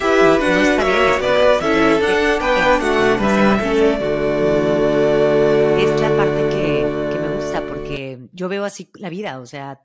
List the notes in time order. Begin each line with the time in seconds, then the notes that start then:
0.00 E4 G4 B4 E5
0.39 D4 F#4 F#5
0.79 A#3 C#5 E5
1.19 B3 B4 D5
1.60 C#4 E4 A4 E5
2.00 D4 F#5
2.40 B3 B4 G5
2.79 A3 F#4 F#5
3.18 G3 B4 E5
3.59 A3 C#4 A4
3.80 D5
3.99 D3 A3 F#4